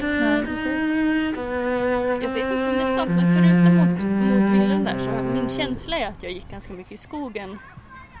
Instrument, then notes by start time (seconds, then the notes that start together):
cello
0.00 D4
0.45 D#4
1.35 B3
2.21 C4
3.07 F3
3.99 G3
4.84 C3